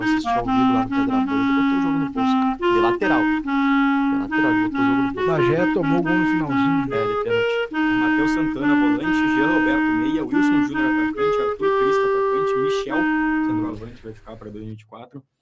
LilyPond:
\new Staff \with { instrumentName = "clarinet" } { \time 4/4 \tempo 4 = 140 dis'8 ais8 c'4 cis'8 c'8 cis'4~ | cis'4 c'4 f'4 dis'4 | cis'2 dis'4 cis'4 | fis'8 f'8 dis'8 cis'8 dis'4 cis'4 |
gis'4 ais'4 dis'2 | d'4 dis'2. | d'4 dis'4 gis'4 g'4~ | g'2 dis'2 | }